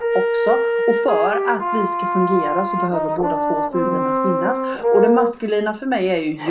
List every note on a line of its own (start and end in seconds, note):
0.00 1.07 A#4
1.07 1.31 G#4
1.31 1.58 G4
1.59 2.91 F4
2.91 3.18 D#4
3.21 3.71 D4
3.71 4.78 C4
4.80 5.33 A#3